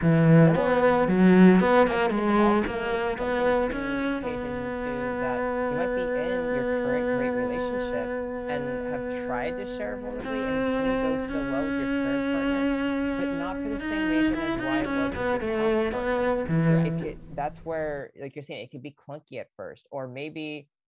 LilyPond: \new Staff \with { instrumentName = "cello" } { \time 4/4 \tempo 4 = 113 e4 b4 fis4 b8 ais8 | gis4 ais4 b4 cis'4 | b1~ | b1~ |
b2.~ b16 c'8.~ | c'4~ c'16 cis'2~ cis'8.~ | cis'2 dis'4 e'8 dis'8 | cis'8 b8 a4 b4 e4 | }